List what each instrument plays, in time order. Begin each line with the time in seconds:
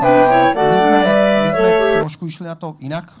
0.00 bassoon B3, clarinet D4 B4, flute G5
0.29 clarinet E4 C#5
0.53 bassoon A3, clarinet F#4 D5, flute F#5
0.80 clarinet D4
1.02 bassoon G3, clarinet B4, flute E5
1.53 bassoon A3, clarinet A4 C#5
1.79 clarinet G4